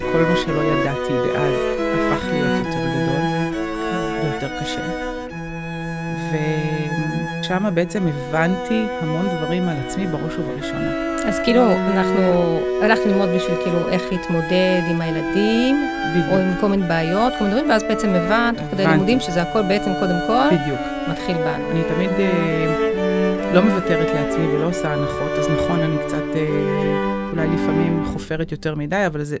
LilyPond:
<<
  \new Staff \with { instrumentName = "violin" } { \time 4/4 \tempo 4 = 68 b'8 cis''8 dis''4 e''8 fis''8 gis''4 | fis''2 gis''2~ | gis''4 fis''2. | e''2 dis''2 |
gis''4 g''2 fis''4 | e''4 fis''2.~ | fis''4 e''4 d''8 e''4. | d''2 b'4 g'4 | }
  \new Staff \with { instrumentName = "violin" } { \time 4/4 fis'4 b'2. | cis''4 b'2.~ | b'1~ | b'4 ais'4 b'2~ |
b'2 a'2~ | a'1 | b'4. a'4 b'8 a'8 g'8 | fis'2 g'4 d'4 | }
  \new Staff \with { instrumentName = "viola" } { \time 4/4 dis'8 e'8 fis'4 e'8 b8 e'4~ | e'4 dis'4 e'2~ | e'2. dis'4 | e'4 fis'2. |
e'2. d'4~ | d'8 cis'8 d'2.~ | d'4. cis'8 d'4 cis'4 | d'2. b4 | }
  \new Staff \with { instrumentName = "cello" } { \time 4/4 b,4 b8 a8 gis8 fis8 e4 | a4 b4 e2~ | e4 b2 b,4 | cis'4 fis4 b2 |
e'2 cis'4 d'4 | a4 d2 d'8 cis'8 | b8 a8 g8 a8 fis8 g8 a4 | d2 g4 g,4 | }
>>